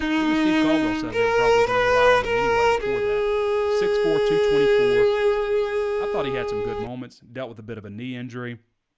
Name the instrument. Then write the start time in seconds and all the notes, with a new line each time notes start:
violin
0.00 D#4
1.12 A#4
1.67 B4
2.24 A#4
2.80 G#4